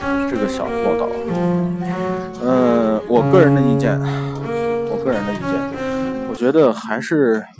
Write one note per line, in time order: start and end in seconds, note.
0.00 0.32 C#4
0.33 0.65 C4
0.65 1.29 A#3
1.29 1.91 F3
1.91 2.54 F#3
2.54 3.17 G#3
3.17 4.44 C#3
4.44 5.07 A#3
5.12 5.41 D#4
5.41 5.73 C#4
5.74 6.37 C4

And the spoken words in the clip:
这个小的报道，嗯，我个人的意见，我个人的意见，我觉得还是